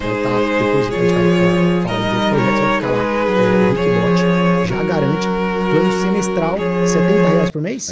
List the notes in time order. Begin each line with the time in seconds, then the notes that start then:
0.00 G#3 D#4 G#4 C5
0.90 F3 F4 C#5
1.87 G3 D#4 A#4 D#5
2.37 C#5
2.80 G#3 G#4 B4
3.27 F#3
3.75 F3 C#4 C#5
4.68 F#3 F#4 A#4
6.57 F3 G#4 C#5